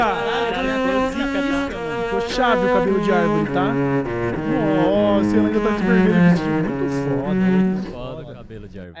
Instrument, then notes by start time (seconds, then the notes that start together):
cello
0.00 A#3
0.55 C4
1.12 C#4
1.71 A#3
2.32 B3
2.88 G#3
3.47 C#3
4.04 A#2
4.35 D#3
4.94 G#2
5.53 G#3
5.81 F#3
6.10 F3
6.36 D#3
6.66 C#3
7.26 F#3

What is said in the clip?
Caralho, Caralho, tem ficou até zica, tá? pisca-pisca, mano. Ficou chave o cabelo de árvore, tá? Muito Nossa, e ela ainda tá de vermelho vestidinho. Muito foda. Muito, foda, o cabelo de árvore.